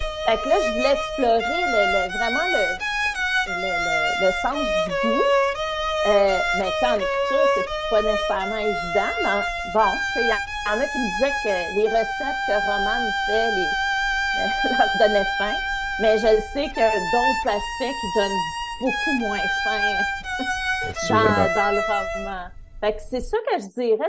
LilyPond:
\new Staff \with { instrumentName = "violin" } { \time 4/4 \tempo 4 = 86 dis''2 f''4 fis''4 | gis''8 fis''8 f''4. dis''8 cis''4 | dis''4 f''8 dis''8 cis''4 dis''4 | f''2 g''4 gis''4~ |
gis''4 g''2.~ | g''1 | a''4 ais''2 gis''8 g''8~ | g''4 fis''4 e''2 | }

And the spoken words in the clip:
Fait que là, je voulais explorer le, vraiment le, le, le, sens du goût. Euh, mais tu sais, en écriture, c'est pas nécessairement évident, mais bon, tu sais, il y en a qui me disaient que les recettes que Roman fait les, leur donnaient faim, mais je sais qu'il y a d'autres aspects qui donnent beaucoup moins faim dans, dans, le roman. Fait que c'est ça que je dirais.